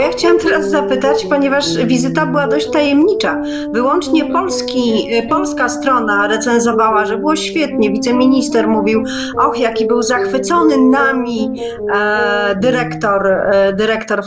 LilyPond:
\new Staff \with { instrumentName = "tuba" } { \time 4/4 \tempo 4 = 148 b8 a8 g4. a8 fis4 | e2 a8 b8 cis'8 a8 | d'2 c'4 b4 | cis'4 d'2. |
ais8 a8 g2 c'4 | d'4 dis'8 d'8 c'4 ais4 | a4 g4 a4 ais4 | c'8 ais8 gis4 ais4 dis4 | }